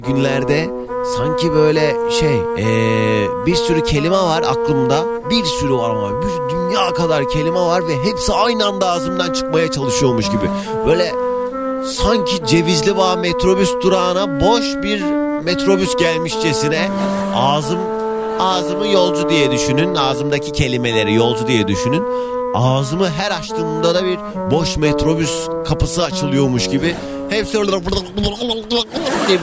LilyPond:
\new Staff \with { instrumentName = "bassoon" } { \time 4/4 \tempo 4 = 69 b,4 b4 ais4 b4 | ais8 gis8 ais4 b2~ | b2~ b16 c'4 b8 g16~ | g16 a8 b8 c'8 b8 a4 b8.~ |
b16 cis'4 d'8 cis'8 b8 a8 g8.~ | g16 a4 d2~ d8. | a4 b4 gis4 a8 gis8 | fis8 d8 e4 fis8 fis,8 cis4 | }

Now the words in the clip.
günlerde sanki böyle şey ee, bir sürü kelime var aklımda. Bir sürü var ama bir dünya kadar kelime var ve hepsi aynı anda ağzımdan çıkmaya çalışıyormuş gibi. Böyle sanki Cevizli Bağ metrobüs durağına boş bir metrobüs gelmişçesine ağzım ağzımı yolcu diye düşünün. Ağzımdaki kelimeleri yolcu diye düşünün. Ağzımı her açtığımda da bir boş metrobüs kapısı açılıyormuş gibi. Hepsi orada diye